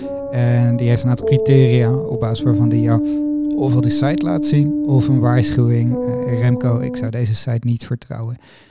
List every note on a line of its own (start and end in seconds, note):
0.00 1.18 C#4
1.20 2.38 A3
2.38 5.91 D4
5.91 7.08 B3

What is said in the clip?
En die heeft een aantal criteria op basis waarvan die jou ofwel de site laat zien of een waarschuwing. Remco, ik zou deze site niet vertrouwen.